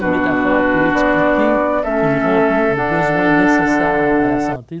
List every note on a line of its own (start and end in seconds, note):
0.00 0.92 B2
0.00 1.82 D4
0.00 1.82 F#4
0.00 0.91 B4
0.92 1.83 B3
0.92 1.83 D5
1.83 2.75 A3
1.83 2.74 C#4
1.83 4.55 A4
1.83 2.74 E5
2.74 4.56 D4
2.74 3.64 D4
2.74 4.56 F#5
3.64 4.55 D3